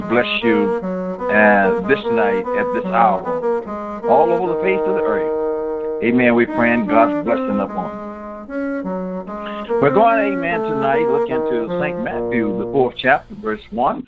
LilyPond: \new Staff \with { instrumentName = "bassoon" } { \time 4/4 \tempo 4 = 149 gis4 ais4 fis4 b4 | ais8 gis8 ais4 b4 fis4 | b8 ais8 gis4 ais4 dis4~ | dis1 |
dis'4 d'4 c'4 gis4~ | gis4 cis'4 fis4 gis4 | ais8 c'8 cis'4 a4 ais4 | dis4 f4 ais,2 | }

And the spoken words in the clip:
bless you uh, this night at this hour all over the face of the earth. Amen. We're praying God's blessing upon you. We're going, amen, tonight, look into St. Matthew, the fourth chapter, verse 1